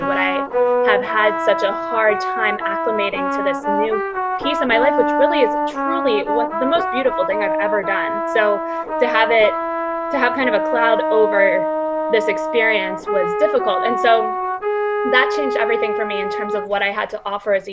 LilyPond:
\new Staff \with { instrumentName = "trombone" } { \time 4/4 \tempo 4 = 115 cis'4 b4 e'2 | fis'4 e'4 cis'4 d'8 g'8 | fis'8 e'8 d'2 cis'4 | d'8 e'8 fis'8 e'8 dis'4 e'4~ |
e'4 dis'4 e'2 | dis'1~ | dis'4 gis'4 fis'2 | gis'1 | }